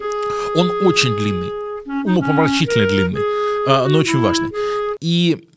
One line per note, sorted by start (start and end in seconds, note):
0.00 1.83 G#4
1.85 2.04 C#4
2.04 2.16 D#4
2.17 2.63 C#4
2.64 3.10 A#4
3.12 3.81 G#4
3.81 4.04 F#4
4.04 4.50 E4
4.50 4.96 G#4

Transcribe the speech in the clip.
Он очень длинный, умопомрачительно длинный, а, но очень важный. И